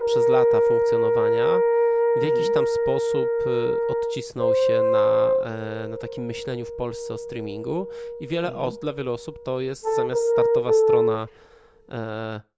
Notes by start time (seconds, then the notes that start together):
0.00 A#4
4.38 C5
5.49 A#4
9.83 A4
10.11 A#4
10.67 A4